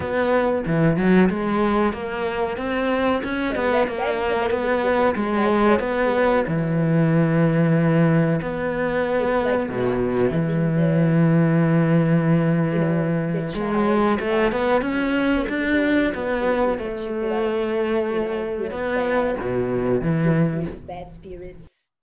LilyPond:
\new Staff \with { instrumentName = "cello" } { \time 4/4 \tempo 4 = 93 b4 e8 fis8 gis4 ais4 | c'4 cis'8 b8 ais4 b4 | gis4 b4 e2~ | e4 b2 b,4 |
e1~ | e4 gis4 a8 b8 cis'4 | d'4 b4 a2~ | a4 b4 b,4 e4 | }